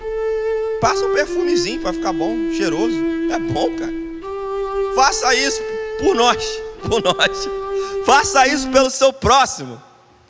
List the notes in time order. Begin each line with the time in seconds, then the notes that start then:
0.00 A4
0.82 G4
1.27 F4
1.68 E4
4.22 G4
5.07 A4
6.79 G4
8.43 C4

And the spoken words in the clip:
Passa um perfumezinho para ficar bom, cheiroso. É bom, cara. Faça isso por nós, por nós. Faça isso pelo seu próximo.